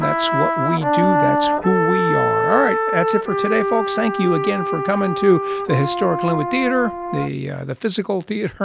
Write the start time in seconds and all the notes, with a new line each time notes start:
0.00 E4
0.80 D4
1.62 A4
3.24 G4
5.68 F4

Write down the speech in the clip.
That's what we do, that's who we are. All right, that's it for today, folks. Thank you again for coming to the Historic Lynwood Theater, the, uh, the physical theater,